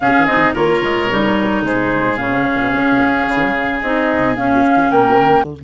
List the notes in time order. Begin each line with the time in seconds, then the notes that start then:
0.00 C#4 G#4 F5
0.26 C4 D#4 D#5
0.53 A#3 F4 A#4 C#5
0.83 G#3
1.10 G3 D#4
1.64 G#3 G#4 C5
2.16 C#3 C#4 F5
2.72 C#4
3.27 C#3
3.80 C4 D#4 D#5
4.36 C#4 F5
4.90 A#3 A#4 G5